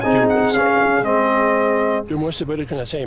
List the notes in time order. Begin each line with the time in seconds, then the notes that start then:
0.00 C4 D#4 G#4 G#5
0.28 F#5
0.53 C#4 F5
1.02 G#3 C4 D#5